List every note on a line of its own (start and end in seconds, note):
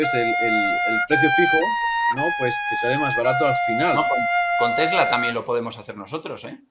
0.02 1.09 F5
1.10 1.61 G5
1.61 2.14 A#5
2.16 3.23 G#5
3.23 5.35 F5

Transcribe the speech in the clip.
es el, el, precio fijo, ¿no? Pues te sale más barato al final. Con Tesla también lo podemos hacer nosotros, ¿eh?